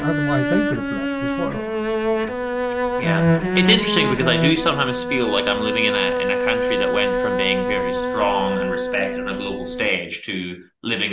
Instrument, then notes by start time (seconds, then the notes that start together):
cello
0.00 D4
0.75 C#4
1.52 A3
2.28 B3
3.03 E3
3.41 F#3
3.78 G#3
4.19 E3
4.55 B3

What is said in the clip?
Otherwise, they would have left as well. Yeah, it's interesting because I do sometimes feel like I'm living in a in a country that went from being very strong and respected on a global stage to living